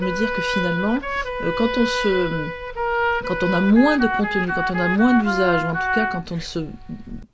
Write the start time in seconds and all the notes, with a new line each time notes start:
0.00 B4
1.02 C#5
1.24 B4
2.75 A#4
3.23 B4
3.75 G#4
3.98 F#4
4.22 G#4
4.47 F#4
4.73 G#4
4.98 F#4
5.24 F4
5.72 F#4